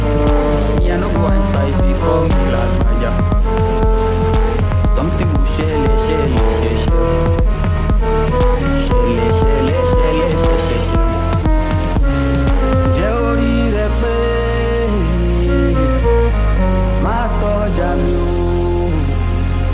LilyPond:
\new Staff \with { instrumentName = "bassoon" } { \time 4/4 \tempo 4 = 105 d2 g4 fis8 e8 | fis4 gis4 a2 | gis2 a4 a,4 | e4 gis4 a8 b8 cis'8 b8 |
a4 b4 e4 e'4 | dis'4 cis'4 c'4 cis'4 | gis2. cis'8 c'8 | ais8 gis8 fis4 gis4 cis4 | }